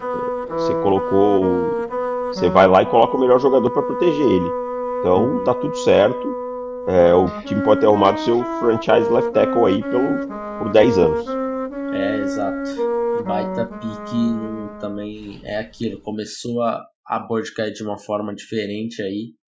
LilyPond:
\new Staff \with { instrumentName = "bassoon" } { \time 4/4 \tempo 4 = 127 b4 e4 b4 ais4 | b4 fis4 b2~ | b1~ | b2~ b8. gis4 cis'16~ |
cis'8. dis'4 e'4 ais4 c'16~ | c'8. cis'4 gis4 ais4 c'16~ | c'8. cis'2~ cis'16 ais4 | fis4 gis2. | }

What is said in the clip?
você colocou, você vai lá e coloca o melhor jogador para proteger ele. Então uhum. tá tudo certo. É, o time pode ter arrumado seu franchise left tackle aí pelo, por 10 anos. É, exato. Baita pique no, também é aquilo. Começou a, a board cair de uma forma diferente aí.